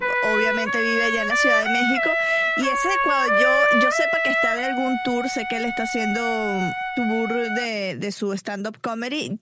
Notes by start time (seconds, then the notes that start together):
0.01 B4
0.66 C#5
1.30 D5
1.64 F#5
1.96 E5
2.62 C#5
3.27 D5
3.91 E5
4.57 F#5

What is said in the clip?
obviamente vive allá en la Ciudad de México. Y ese, cuando yo, yo sepa que está de algún tour, sé que él está haciendo tour de, de su stand-up comedy.